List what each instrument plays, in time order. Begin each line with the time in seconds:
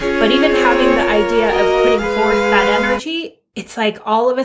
0.00 cello C#4, viola F4, violin G#4 C#5
0.51 cello C4
0.99 cello A#3, violin A#4
1.50 viola F#4, violin D#5
1.98 cello G#3, viola G#4, violin B4 F5